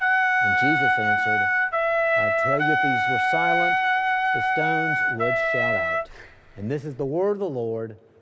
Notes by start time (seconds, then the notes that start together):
0.00 F#5
1.72 E5
2.58 F#5
5.19 E5